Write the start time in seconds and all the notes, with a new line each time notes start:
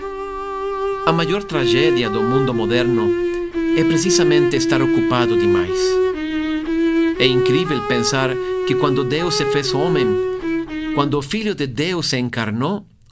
0.00 G4
1.52 F4
2.03 G4
2.51 F4
3.54 E4
4.03 F4
4.52 E4
5.16 F4
5.66 F#4
6.13 D#4
6.66 E4
7.15 F#4
7.65 G#4
8.16 F#4
9.18 G#4
9.64 F#4
10.42 E4
10.67 D#4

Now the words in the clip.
A maior tragédia do mundo moderno é precisamente estar ocupado demais. É incrível pensar que quando Deus se fez homem, quando o Filho de Deus se encarnou,